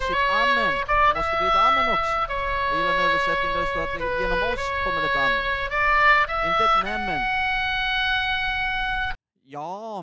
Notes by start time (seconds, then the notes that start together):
0.00 C#5
0.87 D5
1.14 E5
2.28 C#5
3.99 B4
4.56 C#5
5.70 D5
6.27 E5
6.85 F#5